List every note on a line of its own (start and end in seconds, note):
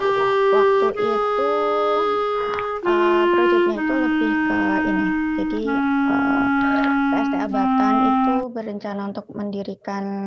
0.00 0.93 G4
0.94 2.81 G#4
2.82 3.74 F4
3.74 5.61 D#4
5.63 7.49 C#4
7.49 8.43 C4